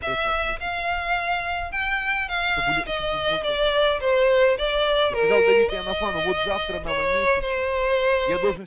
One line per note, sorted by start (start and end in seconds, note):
0.02 0.59 E5
0.59 1.71 F5
1.71 2.28 G5
2.28 2.85 F5
2.86 3.43 D#5
3.43 4.00 D5
4.00 4.57 C5
4.58 5.13 D5
5.13 5.68 A#4
5.68 6.83 D#5
6.87 7.41 C#5
7.41 8.55 C5